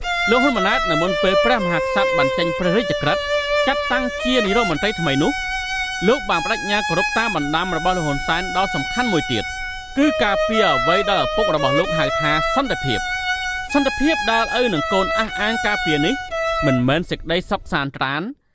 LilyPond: \new Staff \with { instrumentName = "violin" } { \time 4/4 \tempo 4 = 114 f''4 e''4 d''4 c''4~ | c''4 d''2. | dis''8 f''8 fis''2. | gis''2 fis''2~ |
fis''2. dis''4 | e''4 dis''4 cis''8 dis''8 e''4 | fis''2 gis''2 | e''4 fis''2 e''4 | }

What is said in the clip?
លោកហ៊ុនម៉ាណែតនៅមុនពេលព្រះមហាក្សត្របានចេញព្រះរាជក្រឹត្យចាត់តាំងជានាយរដ្ឋមន្ត្រីថ្មីនោះលោកបានបដិញ្ញាគោរពតាមបណ្ដាំរបស់លោកហ៊ុនសែនដ៏សំខាន់មួយទៀតគឺការពារអ្វីដែលឪពុករបស់លោកហៅថាសន្តិភាពសន្តិភាពដែលឪនឹងកូនអះអាងការពារនេះមិនមែនសេចក្តីសុខសាន្តត្រាន